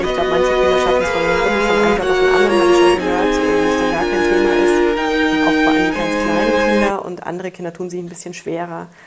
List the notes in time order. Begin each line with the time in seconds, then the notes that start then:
0.00 B3 F#4 B4 D#5
1.00 A#3 G#4 F5
1.47 G#3
1.99 A#3 F#4 C#5 F#5
2.49 F4 A#5
2.96 C4 D#4 G#4 G#5
3.96 D4 F4 A#4
4.95 D#4 G5
5.91 G#3 C5 G#5